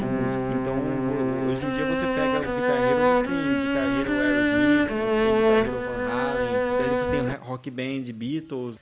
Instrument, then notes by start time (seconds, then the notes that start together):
cello
0.00 C3
1.61 C4
2.44 B3
3.25 C#4
4.07 D4
4.88 A3
5.65 B3